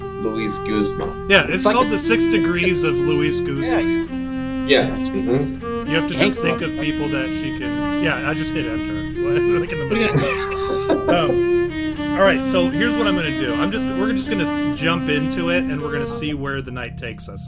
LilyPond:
\new Staff \with { instrumentName = "viola" } { \time 4/4 \tempo 4 = 118 g'2. c'8 d'8 | e'4 f'2 e'4 | c'2. ais8 d'8 | c'8 ais8 dis'2 d'4 |
dis'2 f'4 ais'8 gis'8 | g'2 f'4 dis'8 d'8 | c'4 d'4 dis'8 d'8 c'4 | d'4 c'2 ais4 | }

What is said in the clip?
Luis Guzman. Yeah, it's, It's like called a- the Six Degrees of Luis Guzman. Yeah. Yeah. hmm You have to Thanks, just think of people that she can. Yeah, I just hit enter, like in the middle. Yeah. um, all right, so here's what I'm going to do. I'm just we're just going to jump into it, and we're going to see where the night takes us.